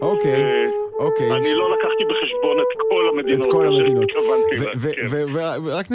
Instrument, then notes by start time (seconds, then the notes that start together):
horn
0.00 G#4
0.92 A4
2.29 B4
2.75 A4
3.22 G4
4.11 A4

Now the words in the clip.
אוקיי, אה, אוקיי. אני לא לקחתי בחשבון את כל המדינות. את כל המדינות. ורק כן.